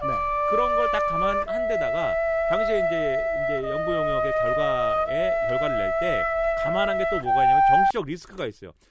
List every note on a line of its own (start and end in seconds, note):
0.00 1.45 D5
1.46 3.61 E5
3.61 5.05 D#5
5.05 7.22 E5
7.25 7.91 G5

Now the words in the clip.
네. 그런 걸딱 감안한 데다가 당시에 이제 이제 연구 용역의 결과에 결과를 낼 때 감안한 게 또 뭐가 있냐면 정치적 리스크가 있어요.